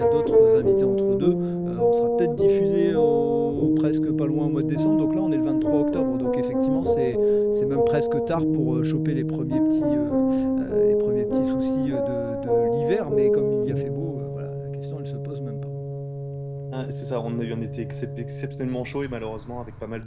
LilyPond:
\new Staff \with { instrumentName = "tuba" } { \time 4/4 \tempo 4 = 101 ais8 a8 g4 f4 ais4 | g4 ais4 dis2 | dis'4. d'8 c'8 b8 c'8 ais8 | gis4 ais4 dis2 |
dis'8 d'8 c'4 gis4 c'4 | cis'4 ais4 gis4 cis4~ | cis1~ | cis1 | }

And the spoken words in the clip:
a d'autres invités entre deux, on sera peut-être diffusé au, presque pas loin au mois de décembre. Donc là, on est le 23 octobre. Donc effectivement, c'est, c'est même presque tard pour choper les premiers petits, les premiers petits soucis de, de l'hiver. Mais comme il y a fait beau, euh, voilà, la question elle se pose même pas. Ah, c'est ça, on a eu un été exceptionnellement chaud et malheureusement avec pas mal